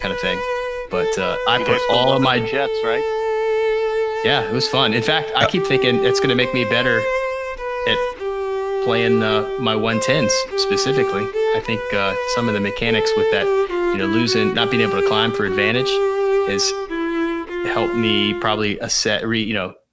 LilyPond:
\new Staff \with { instrumentName = "violin" } { \time 4/4 \tempo 4 = 103 b'4. a'8 b'2 | a'1~ | a'4. g'4. c''4~ | c''4 b'4 g'2~ |
g'4 c''4 g'4. a'8 | b'2 a'4 g'8 f'8 | e'8 fis'8 g'4. fis'8 g'4~ | g'4 e'4 f'2 | }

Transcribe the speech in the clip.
kind of thing. But uh, I You put all of my Jets, right? yeah, it was fun. In fact, I keep thinking it's going to make me better at playing uh, my 110s specifically. I think uh, some of the mechanics with that, you know, losing, not being able to climb for advantage has helped me probably assess, re, you know,